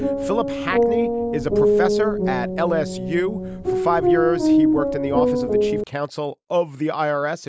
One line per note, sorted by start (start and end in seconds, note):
0.00 0.72 C#4
0.72 1.45 A#3
1.50 2.19 G#3
2.19 3.65 F#3
3.65 4.01 F#4
4.02 4.39 F4
4.39 4.74 D#4
4.74 5.11 C#4
5.14 5.47 B3
5.47 5.84 G#3